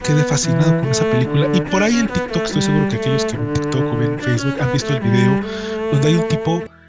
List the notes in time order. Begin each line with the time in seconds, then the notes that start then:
0.00 B3
0.43 E3
0.83 A3
1.25 D3
1.68 D4
1.91 C#4
2.09 B3
2.29 A3
2.52 G3
2.92 A3
3.35 D3
4.20 D4
4.38 C#4
4.58 B3
4.80 A3
5.01 G3
5.42 A3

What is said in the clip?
quedé fascinado con esa película y por ahí en TikTok, estoy seguro que aquellos que ven TikTok o ven Facebook han visto el video donde hay un tipo